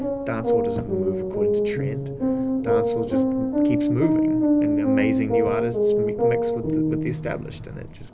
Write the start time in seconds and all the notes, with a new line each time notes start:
0.00 C#4
0.44 A#3
0.89 F#3
1.33 G#3
1.75 C#3
2.20 C4
2.65 A#3
3.10 C4
3.52 D4
4.00 D#4
4.41 D4
4.83 C4
5.29 A#3
5.73 G#3
6.18 A#3
6.63 D#3